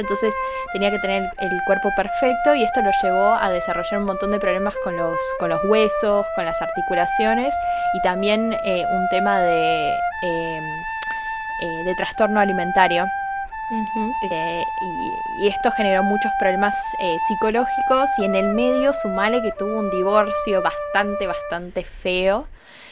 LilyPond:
\new Staff \with { instrumentName = "flute" } { \time 4/4 \tempo 4 = 89 c''4 f''4 g''4 f''4 | g''8 f''8 e''4 d''4 c''4 | d''4 e''4 g''4 f''4 | e''4 f''2 a''4~ |
a''2 g''2 | a''2. g''4~ | g''4 a''4 g''4 e''8 d''8 | e''4 d''2. | }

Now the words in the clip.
Entonces tenía que tener el, el cuerpo perfecto y esto lo llevó a desarrollar un montón de problemas con los, con los huesos, con las articulaciones y también eh, un tema de, em, eh, de trastorno alimentario. Eh, y, y esto generó muchos problemas eh, psicológicos y en el medio sumale que tuvo un divorcio bastante, bastante feo.